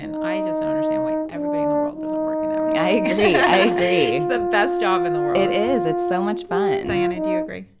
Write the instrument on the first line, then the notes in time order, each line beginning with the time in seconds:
horn
0.00 D#4
1.33 D4
1.92 D#4
3.24 F4
6.49 G4
6.82 F4
7.14 D#4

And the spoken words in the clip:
And I just don't understand why everybody in the world doesn't work in advertising. I agree. I agree. it's the best job in the world. It is. It's so much fun. Diana, do you agree?